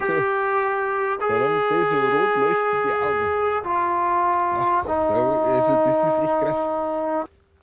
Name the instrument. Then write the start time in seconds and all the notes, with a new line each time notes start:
trombone
0.00 G4
1.20 G#4
3.63 F4
4.87 D#4